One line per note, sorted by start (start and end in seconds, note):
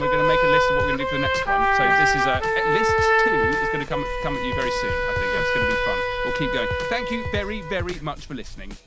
0.00 0.97 B4
0.99 1.46 C5
1.46 2.39 G4
2.39 3.84 A4
3.90 7.77 B4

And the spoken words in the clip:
we're going to make a list of what we're going to do for the next one. So Yes. this is a eh, list two is going to come come at you very soon. I think it's going to be fun. We'll keep going. Thank you very very much for listening.